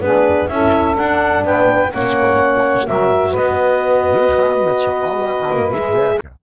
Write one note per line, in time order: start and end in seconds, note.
0.00 0.48 B3
0.00 0.50 D4
0.00 0.49 G#4
0.00 0.48 B4
0.48 0.97 C#4
0.48 0.94 E4
0.48 1.44 A4
0.48 0.95 E5
0.94 1.89 D4
0.94 1.45 D4
0.94 1.44 F#5
1.44 1.92 B3
1.44 1.92 B4
1.44 1.92 G5
1.91 2.88 A#3
1.91 2.86 C#4
1.91 2.86 C#5
1.91 2.87 F#5
2.86 3.35 F#3
2.86 5.72 F#4
2.86 3.30 A#4
2.86 3.34 E5
3.30 5.49 B3
3.30 6.16 B4
3.30 5.71 D#5
5.50 5.72 A#3
5.71 6.19 G#3
5.71 6.21 G#4
5.71 6.18 E5